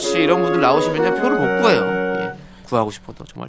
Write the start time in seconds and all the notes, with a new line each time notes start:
0.00 C#3 F4 G#4 C#5
0.49 C#4
0.71 B3 D#4
0.93 A#3 C#4 F#4 F#5
1.16 G#3 G#4
1.40 F#3 A#4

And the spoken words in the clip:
씨, 이런 분들 나오시면요, 표를 못 구해요. 예. 구하고 싶어도 정말